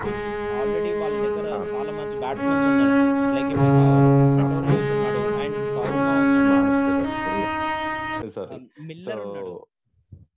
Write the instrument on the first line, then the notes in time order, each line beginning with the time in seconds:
double bass
0.03 G#3
2.36 C#4
3.55 C#3
4.70 G#3
5.88 C#4
7.04 D#4